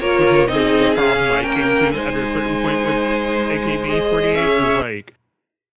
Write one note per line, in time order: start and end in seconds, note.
0.00 0.48 A#3
0.00 0.47 F4
0.00 0.49 A#4
0.00 0.47 C#5
0.47 0.96 C4
0.47 0.96 D#4
0.47 1.43 G#4
0.47 0.95 D#5
0.95 1.94 C#4
0.95 1.45 C#4
0.95 1.42 F5
1.42 1.93 A#3
1.42 1.91 A#4
1.42 1.91 G5
1.91 4.34 G#3
1.91 3.87 D#4
1.91 4.34 C5
1.91 3.84 G#5
3.87 4.83 G#4
3.87 4.34 D#5
4.34 4.82 C#4
4.34 4.83 C#5
4.34 4.82 E5